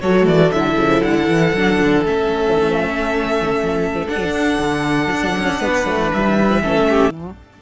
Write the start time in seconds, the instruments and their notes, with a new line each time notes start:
0.00 cello F#3, viola F#4, violin A4 C#5
0.25 cello E3, violin D5
0.51 cello D3, viola E4, violin E5
0.76 cello C#3
1.02 cello D3, violin F#5
1.27 cello E3
1.53 cello F#3, viola D4
1.78 cello D3
2.04 cello A3, viola C#4, violin E5
4.06 viola D4, cello D4, violin F#5
4.58 cello D3
5.10 cello D4
5.37 cello C#4
5.60 cello B3, violin B4
5.85 cello A3
6.13 cello G3, violin E5
6.62 cello A3, viola C#4, violin A4
6.89 violin G4